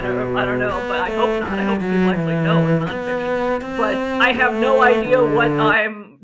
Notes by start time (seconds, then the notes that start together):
0.00 B2
0.71 B3
1.06 A3
1.48 G3
1.80 F#3
2.14 E3
2.89 B3
3.61 C4
4.36 A3
5.05 D3